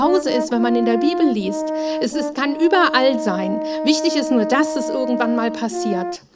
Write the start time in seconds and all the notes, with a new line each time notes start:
0.01 D4
0.24 D#4
0.48 F4
1.38 D#4
2.11 D4
2.33 D#4
5.70 F4